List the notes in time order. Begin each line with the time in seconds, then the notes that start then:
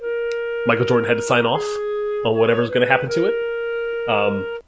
0.00 A#4
1.51 G#4
2.31 C#5
2.69 B4
3.07 A#4